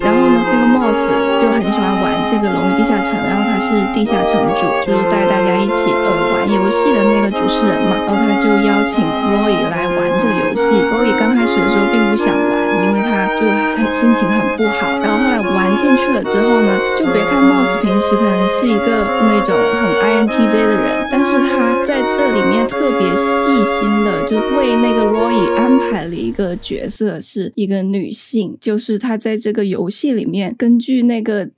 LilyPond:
<<
  \new Staff \with { instrumentName = "violin" } { \time 4/4 \tempo 4 = 74 c''4 cis''4 dis''4 f''4~ | f''4 dis''8 cis''8 c''4 f''4 | cis''4 dis''4 f''4 dis''4 | gis''4 fis''4 f''4 gis''4 |
g''4 gis''4 f''8 fis''8 gis''4 | fis''4 f''4 dis''4 f''4 | fis''4 gis''2 fis''4 | f''2 dis''4 cis''4 | }
  \new Staff \with { instrumentName = "saxophone" } { \time 4/4 gis'4. g'8 gis'2~ | gis'4 g'4 a'4 c''4 | ais'4 gis'2. | c''4 ais'4 gis'4 ais'4~ |
ais'4 c''4 gis'4 cis''8 c''8 | ais'8 c''8 cis''4 c''4 cis''4~ | cis''4 dis''4 cis''8 c''8 ais'8 c''8 | cis''2 ais'2 | }
  \new Staff \with { instrumentName = "clarinet" } { \time 4/4 f'8 dis'8 cis'4 c'4 cis'4 | c'4 ais4 f'2~ | f'4 dis'4 cis'4 c'4 | f'8 dis'8 cis'8 dis'8 f'2 |
dis'2 cis'8 dis'8 f'4 | fis'4 gis'2. | ais'4 dis'4 f'4 fis'4 | gis'2 fis'4 f'4 | }
  \new Staff \with { instrumentName = "bassoon" } { \time 4/4 f4 ais4 gis4 cis4~ | cis4 dis4 f4 a4 | ais4 c'4 cis'4 gis4 | f4 ais8 c'8 cis'4 d'4 |
dis'4 gis4 cis'4 cis4 | dis4 f8 fis8 gis4 cis'8 c'8 | ais4 c'4 cis'4 dis'4 | cis'2 dis'4 ais4 | }
>>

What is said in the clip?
然后呢，那个 Moss 就很喜欢玩这个《龙与地下城》，然后他是地下城主，就是带大家一起呃玩游戏的那个主持人嘛。然后他就邀请 Roy 来玩这个游戏。Roy 刚开始的时候并不想玩，因为他就很心情很不好。然后后来玩进去了之后呢，就别看 Moss 平时可能是一个那种很 INTJ 的人，但是他在这里面特别细心的就为那个 Roy 安排一个角色，是一个女性，就是她在这个游戏里面根据那个。